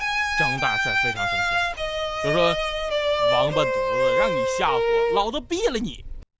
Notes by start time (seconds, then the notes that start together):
0.00 G#5
0.57 G5
1.15 F5
1.76 D#5
2.90 D5
3.51 C5
4.65 A#4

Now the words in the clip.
张大帅非常生气啊，就说：“王八犊子，让你吓唬老子，毙了你！”